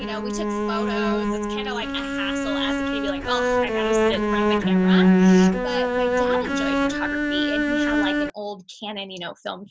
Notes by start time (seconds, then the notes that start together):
0.00 G#3
1.81 C#4
3.24 B3
3.67 A3
4.15 G#3
4.63 F#3
5.53 B3
6.47 C#4
6.90 D4